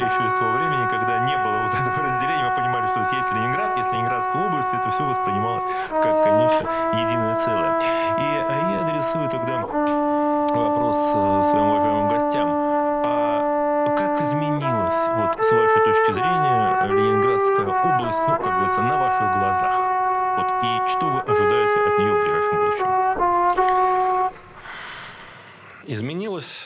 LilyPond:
\new Staff \with { instrumentName = "trombone" } { \time 4/4 \tempo 4 = 79 fis'1~ | fis'2.~ fis'8. dis'16~ | dis'8. e'2.~ e'16~ | e'8. d'2.~ d'16~ |
d'2.~ d'16 e'8.~ | e'16 a'4 fis'4 g'4 fis'8 e'16~ | e'16 fis'2.~ fis'8. | gis'2 fis'8 f'8 fis'4 | }